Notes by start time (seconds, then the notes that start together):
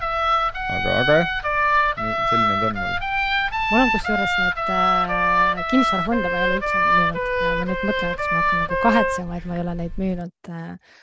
0.00 E5
0.54 F#5
1.43 D5
1.96 E5
2.74 F5
3.00 G5
3.51 A5
4.03 F5
4.55 E5
5.08 D5
5.56 E5
6.11 C5
6.61 D5
7.14 B4
7.66 C5
8.17 D5
8.68 C5